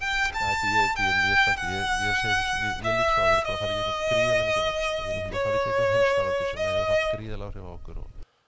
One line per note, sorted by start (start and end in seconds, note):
0.00 0.31 G5
0.34 0.95 A5
0.95 1.56 G5
1.56 2.81 F#5
2.83 3.44 E5
3.44 5.31 D#5
5.32 6.56 C#5
6.56 7.18 D#5